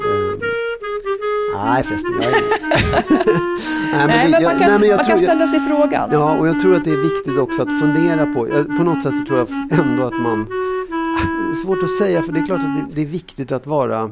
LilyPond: \new Staff \with { instrumentName = "clarinet" } { \time 4/4 \tempo 4 = 149 gis'4 ais'4 gis'8 g'8 gis'4 | cis'8 dis'8 f'16 fis'16 gis'4 dis'8 gis'8 fis'8 | f'4 dis'2 cis'4 | b4 cis'2 b8 cis'8 |
d'4 g'4 fis'8 e'8 d'4~ | d'4 e'8 d'8 cis'8 d'8 e'8 cis'8 | d'4 e'4 fis'4 e'4~ | e'4 fis'4 e'8 d'8 cis'4 | }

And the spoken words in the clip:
Ehm, nej, förresten, jag är ingen. nej, Nej, det- men man kan, nej, men jag man tror- kan ställa sig frågan. Ja, och jag tror att det är viktigt också att fundera på. jag- På något sätt så tror jag ändå att man... Det är svårt att säga, för det är klart att det, det är viktigt att vara